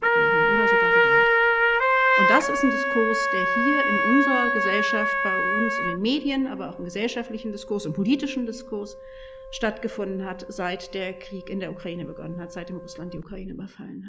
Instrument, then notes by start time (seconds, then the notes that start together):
trumpet
0.02 A#4
1.79 C5
2.41 C#5
5.98 C5